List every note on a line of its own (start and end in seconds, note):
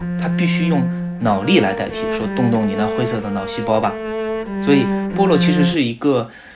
0.00 1.26 F3
1.29 1.90 A#3
1.90 2.22 A3
2.22 2.54 G3
2.56 3.19 A3
3.19 3.83 A#3
3.86 4.46 A3
4.46 5.09 G3
5.12 5.74 F3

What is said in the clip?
他必须用。脑力来代替，说动动你那灰色的脑细胞吧。所以波洛其实是一个